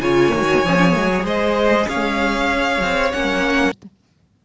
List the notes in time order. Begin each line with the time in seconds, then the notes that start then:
0.00 C#3 F4 C#5 G#5
0.34 D#3 F#4
0.64 F3 G#4
0.96 F#3
1.24 G#3 C5 D#5
1.88 C#4 C#5 F5
2.81 C4
3.11 A#3 C#4 F#5